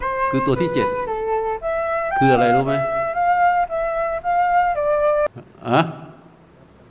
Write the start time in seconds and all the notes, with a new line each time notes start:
0.00 C5
0.54 B4
1.06 A4
1.61 E5
2.11 G5
2.37 F5
2.65 E5
3.14 F5
3.68 E5
4.22 F5
4.75 D5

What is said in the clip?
คือตัวที่เจ็ดคืออะไรรู้ไหมอะ